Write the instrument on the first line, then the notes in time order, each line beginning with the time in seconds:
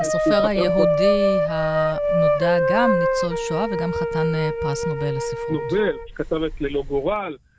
flute
0.00 D#5
0.53 D5
1.46 D#5
1.93 D5
2.39 C5
3.29 A#4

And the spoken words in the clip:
הסופר היהודי הנודע גם ניצול שואה וגם חתן אה, פרס נובל לספרות. נובל, שכתב את ללא גורל.